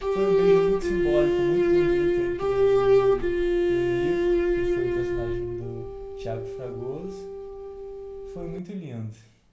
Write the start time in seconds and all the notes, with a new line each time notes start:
0.01 G4
0.81 F4
2.39 G4
3.20 F4
5.60 G4